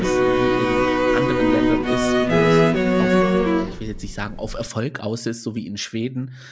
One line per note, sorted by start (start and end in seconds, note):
0.00 2.28 B2
0.00 1.82 D#4
0.00 1.37 F#4
0.00 1.83 B4
1.37 1.82 D#4
1.82 3.21 B3
1.82 2.28 F#4
1.82 2.29 D#5
2.28 2.73 E3
2.28 2.74 G#4
2.28 2.74 E5
2.74 3.66 F#3
2.74 3.42 F#4
2.74 3.65 C#5
3.21 3.66 A#3
3.44 3.67 E4